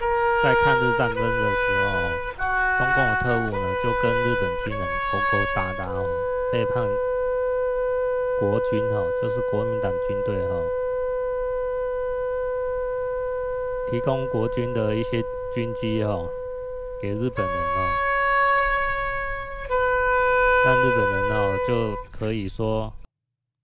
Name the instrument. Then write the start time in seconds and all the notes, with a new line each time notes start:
oboe
0.00 A#4
1.15 B4
2.37 F#4
3.52 B4
4.70 C#5
5.86 B4
17.35 C#5
19.69 B4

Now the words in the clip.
在抗日战争的时候，中共的特务呢就跟日本军人勾勾搭搭哦，背叛国军哦，就是国民党军队哦，提供国军的一些军机哦。给日本人哦，让日本人哦就可以说